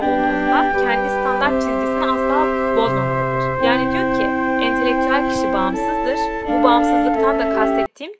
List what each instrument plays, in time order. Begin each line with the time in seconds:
0.00 tuba B3, viola D4, flute G4 G5
0.72 tuba G3, viola G4, flute B4
1.42 tuba C4, flute C5 E5
2.85 tuba C3
3.59 tuba C4, viola E4, flute G5
5.72 tuba C#4, flute A4 A5
6.44 tuba D4, viola D4, flute F5
7.14 tuba A3, viola C#4, flute E5
7.52 flute G4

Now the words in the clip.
olduğunda kendi standart çizgisini asla bozmamalıdır. Yani diyor ki entelektüel kişi bağımsızdır. Bu bağımsızlıktan da kastettiğim